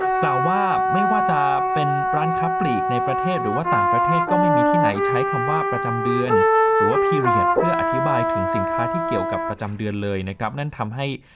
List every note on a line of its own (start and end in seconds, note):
0.00 3.63 F#4
3.63 4.27 F4
4.27 4.93 D4
4.94 6.26 G4
6.28 6.93 A4
6.93 7.24 G4
7.24 7.57 F4
7.58 9.56 E4